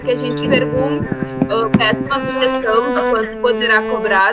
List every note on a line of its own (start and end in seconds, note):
0.01 1.04 D3
1.04 2.10 C3
2.11 2.63 C4
2.64 3.16 B3
3.17 4.20 A3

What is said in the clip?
que a gente pergunte, uh, peça uma sugestão de quanto poderá cobrar